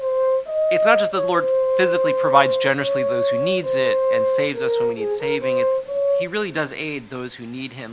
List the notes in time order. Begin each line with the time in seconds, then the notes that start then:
0.00 C5
0.46 D#5
1.12 C#5
1.32 C5
2.76 C#5
3.62 C5
4.53 A#4
4.97 G#4
5.20 A#4
5.40 C5
5.85 C#5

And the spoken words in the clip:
it's not just that the Lord physically provides generously those who needs it and saves us when we need saving. It's he really does aid those who need him.